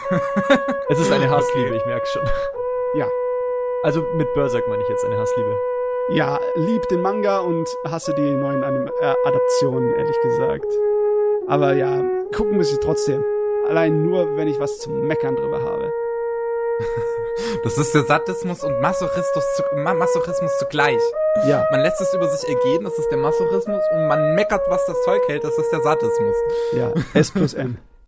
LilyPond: \new Staff \with { instrumentName = "horn" } { \time 4/4 \tempo 4 = 71 cis''4 b'4 cis''4 b'4~ | b'1~ | b'4. cis''4 b'4 ais'8~ | ais'8 gis'4 fis'4 gis'4.~ |
gis'4. ais'2~ ais'8~ | ais'2 cis''4. b'8 | cis''8 ais'8 dis''4 cis''8 b'8 ais'4 | dis''4 cis''8 b'8 ais'2 | }